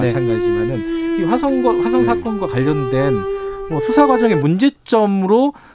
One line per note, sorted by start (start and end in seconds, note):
0.00 0.72 F4
0.72 1.46 E4
1.48 2.22 F4
2.25 3.71 G4
3.71 4.42 A4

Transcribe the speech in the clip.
네. 마찬가지지만은 이 화성과 화성 네. 사건과 관련된 뭐 수사 과정의 문제점으로